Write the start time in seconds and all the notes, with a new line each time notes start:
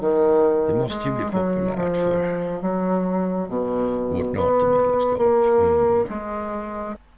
0.00 D#3
0.88 G#3
1.31 F#3
1.75 F3
2.61 F#3
3.48 B2
4.35 B3
5.17 A#3
6.09 G#3